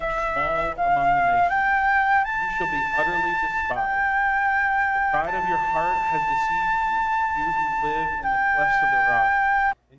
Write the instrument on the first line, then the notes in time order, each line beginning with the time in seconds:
flute
0.00 E5
0.76 F5
1.49 G5
2.24 A5
3.75 G5
5.25 A5
8.23 G5